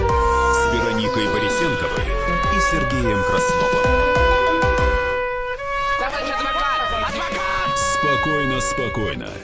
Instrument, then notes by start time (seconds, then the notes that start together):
oboe
0.00 A#4
1.02 B4
2.06 C#5
3.03 B4
5.57 C#5
6.12 D#5
7.09 C#5